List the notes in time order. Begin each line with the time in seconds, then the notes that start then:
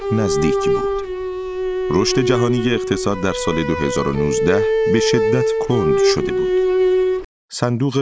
0.00 G4
1.03 F#4
3.12 B4
4.13 A4
5.70 G4
6.16 F#4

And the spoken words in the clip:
نزدیک بود. رشد جهانی اقتصاد در سال 2019 به شدت کند شده بود. صندوق